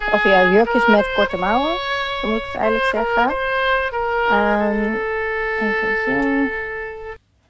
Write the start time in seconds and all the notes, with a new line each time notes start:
0.00 G#4
0.65 A#4
0.97 C5
1.28 C#5
2.61 C5
2.95 A#4
3.28 C5
3.92 A#4
4.59 A4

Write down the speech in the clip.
Of ja, jurkjes met korte mouwen. Zo moet ik het eigenlijk zeggen. Um, even zien.